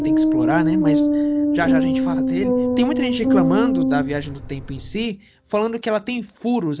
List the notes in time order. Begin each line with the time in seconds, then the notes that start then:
0.00 D#4
0.80 D4
1.64 C4
2.42 B3
3.23 C4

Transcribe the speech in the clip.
tem que explorar, né? Mas já já a gente fala dele. Tem muita gente reclamando da viagem do tempo em si, falando que ela tem furos,